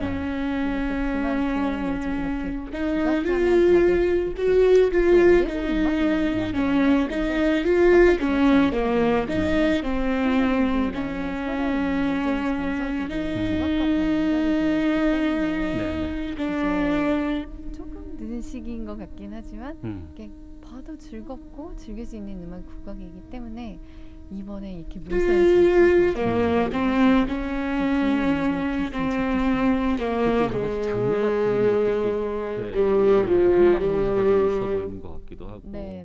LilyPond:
\new Staff \with { instrumentName = "viola" } { \time 4/4 \tempo 4 = 55 cis'2~ cis'8 dis'8 f'4 | fis'8 f'8 dis'4 cis'8 dis'8 f'8 cis'8 | ais8 dis'8 c'4 cis'2 | dis'2. d'4 |
dis'1~ | dis'2. f'4 | ais8 c'8 cis'4. c'4 ais8 | gis2 g8 f8 g4 | }